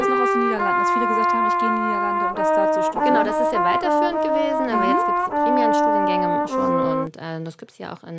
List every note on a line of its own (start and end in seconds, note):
0.00 0.57 G4
0.58 2.34 F4
2.35 2.94 D#4
2.98 3.27 D4
3.27 3.53 D#4
3.53 3.83 F4
3.83 4.11 D4
4.11 4.70 D#4
4.71 5.30 F4
5.31 6.48 D4
6.49 7.07 C4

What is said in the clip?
das noch aus den Niederlanden, dass viele gesagt haben, ich gehe in die Niederlande, um das da zu studieren. Genau, das ist ja weiterführend gewesen, aber mhm. jetzt gibt es die primären Studiengänge schon und äh, das gibt es ja auch in